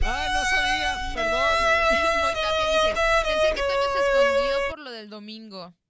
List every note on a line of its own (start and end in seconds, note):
0.02 1.16 F#5
1.16 2.34 E5
2.34 2.93 D#5
2.95 3.23 E5
3.23 3.53 D#5
3.56 4.72 C#5